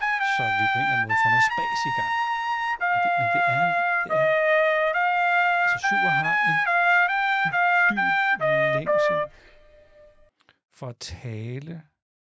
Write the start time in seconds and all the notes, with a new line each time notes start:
0.00 G#5
0.20 G5
1.08 A5
1.50 A#5
2.80 F5
4.09 D#5
4.93 F5
5.82 G5
6.23 G#5
6.66 F5
7.08 G5
7.51 F5
7.96 G5
8.40 D#5
8.86 D5